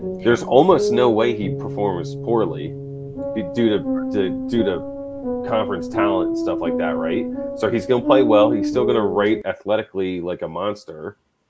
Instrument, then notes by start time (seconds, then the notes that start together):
tuba
0.00 F#3
0.70 G#3
1.42 C#3
3.16 C#4
3.84 C4
4.56 C#4
5.23 B3
5.93 E4
6.64 B3
7.33 C#4
8.03 D4
8.73 G#3